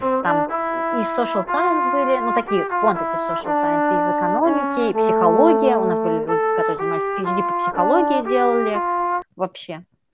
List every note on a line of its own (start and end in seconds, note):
0.00 0.24 C4
0.24 0.49 D4
0.49 1.47 E4
1.47 2.46 F4
2.47 2.70 G4
2.70 2.95 F4
2.95 3.44 E4
3.44 4.43 D4
4.43 4.92 C#4
4.92 6.27 A3
6.27 6.76 A4
6.78 7.24 G4
7.24 7.73 F4
7.75 8.24 D4
8.25 8.73 G4
8.73 9.22 F4